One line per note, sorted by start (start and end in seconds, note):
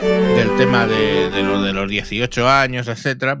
0.00 0.43 F#3
0.00 0.43 A3
0.00 0.43 A4
0.00 0.21 D5
0.22 0.43 C5
0.43 0.85 G3
0.43 0.75 B3
0.43 1.07 G4
0.43 0.86 B4
0.77 0.88 C4
0.85 1.28 D3
0.85 1.09 D4
0.85 1.29 A4
1.10 1.31 A3
1.10 1.31 F#4
1.30 1.72 G3
1.30 1.73 B3
1.30 1.74 D4
1.30 1.73 G4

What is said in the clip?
del tema de, de, lo de los 18 años, etcétera.